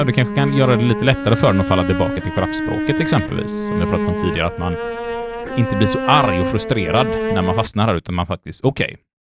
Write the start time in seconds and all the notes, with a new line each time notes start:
0.00 G#3
1.11 C#4
2.20 D#4
3.29 G#3
4.37 A#3
5.47 C4
6.55 A3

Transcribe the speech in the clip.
Och det kanske kan göra det lite lättare för en att falla tillbaka till giraffspråket exempelvis, som jag pratat om tidigare, att man inte blir så arg och frustrerad när man fastnar här, utan man faktiskt, okej, okay,